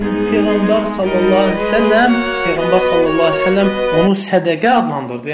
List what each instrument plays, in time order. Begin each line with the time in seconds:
0.00 cello G#2, viola B3, violin D#4 G#4
0.50 cello G#3
1.03 cello G3, viola D#4, violin A#4 D#5
1.53 cello G#3, viola G#4, violin B4
2.05 cello A#3, viola F#4, violin C#5 F#5
2.57 cello B3, violin B4 D#5
3.05 cello A#3, violin C#5
3.57 cello B3, violin B4 D#5